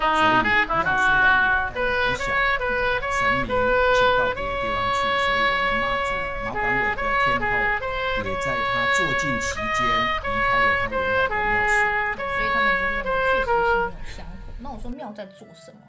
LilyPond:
\new Staff \with { instrumentName = "oboe" } { \time 4/4 \tempo 4 = 138 dis'4 gis'8 e'8 fis'2 | b'4 cis''4 b'4 cis''4 | b'2 cis''2~ | cis''2. gis'4 |
cis''4 gis'4 c''4 cis''4~ | cis''2 dis''4. cis''8~ | cis''4 c''4 gis'2 | cis''2 c''4 ais'4 | }